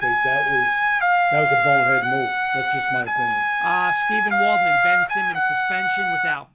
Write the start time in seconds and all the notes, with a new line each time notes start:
0.00 G#5
1.01 F5
2.02 F#5
3.06 G#5
4.30 F5
5.08 G#5
5.34 F#5